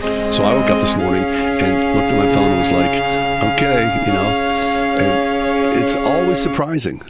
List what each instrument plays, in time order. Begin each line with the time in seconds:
0.00 cello G#3, viola C4, violin G#4 D#5
0.98 viola C#4, cello C#4, violin F5
2.04 cello C#3
4.06 cello C#4, viola G#4, violin C#5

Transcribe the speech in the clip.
So I woke up this morning and looked at my phone and was like, okay, you know, and it's always surprising.